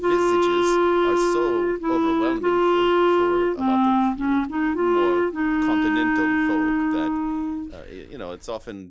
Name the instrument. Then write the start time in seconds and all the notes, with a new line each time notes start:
clarinet
0.00 F4
1.79 E4
2.40 F4
3.56 C4
4.16 C#4
4.49 D#4
4.74 F4
5.32 D#4